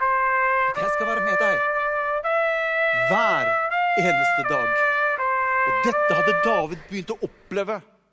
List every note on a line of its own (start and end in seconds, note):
0.00 0.74 C5
0.75 2.23 D5
2.23 3.70 E5
3.70 4.43 F5
4.43 5.18 D5
5.18 5.92 C5
5.92 6.66 D5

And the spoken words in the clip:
at 'jeg skal være med deg' hver eneste dag. Og dette hadde David begynt å oppleve.